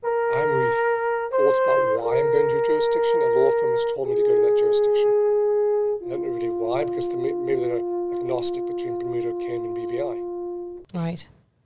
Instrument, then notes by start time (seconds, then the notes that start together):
horn
0.02 A#4
1.31 C5
2.01 A#4
4.03 G#4
6.00 F4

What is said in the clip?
I haven't really thought about why I'm going to a jurisdiction. A law firm has told me to go to that jurisdiction. I don't know really why, because to me, maybe they're agnostic between Bermuda, Cayman, and BVI. Right.